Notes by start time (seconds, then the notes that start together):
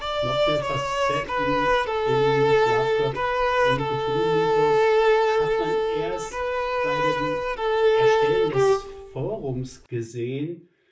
0.00 D5
0.61 C#5
1.27 B4
1.86 A4
3.15 B4
3.78 A4
6.31 B4
7.56 A4
8.53 G4